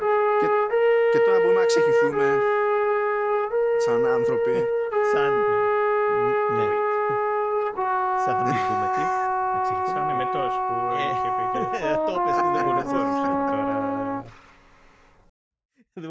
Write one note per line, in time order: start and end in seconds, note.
0.00 0.70 G#4
0.70 2.11 A#4
2.11 3.50 G#4
3.50 4.91 A#4
4.91 7.73 G#4
7.76 11.81 F#4
11.81 12.13 D#4
12.13 12.83 F4
12.83 14.25 C#4